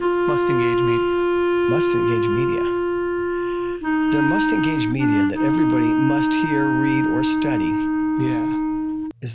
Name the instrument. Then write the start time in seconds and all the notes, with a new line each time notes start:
clarinet
0.00 F4
3.80 D#4
4.95 D4
5.32 D#4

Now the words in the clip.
must engage media? must engage media. There must engage media that everybody must hear, read, or study Yeah. is